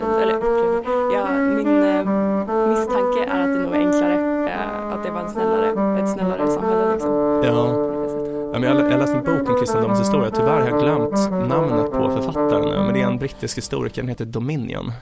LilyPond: \new Staff \with { instrumentName = "bassoon" } { \time 4/4 \tempo 4 = 146 a4 ais4 b4 cis'4 | d'4 g4 a4 b4 | cis'4 d'2 gis4~ | gis4 a4 g4 fis8 d8 |
a4 d2.~ | d4 d'4. cis'8 b8 a8 | g4 a4 d4 g8 fis8 | e8 d8 c4 d4 g4 | }